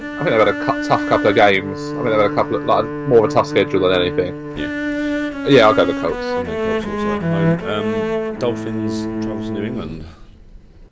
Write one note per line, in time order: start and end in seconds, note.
0.00 1.52 D4
1.52 4.56 D3
4.57 5.32 D4
5.32 6.08 C#4
6.10 6.45 B3
6.45 6.83 A3
6.84 7.21 G#3
7.21 7.59 E3
7.59 8.35 A3
8.36 9.88 A2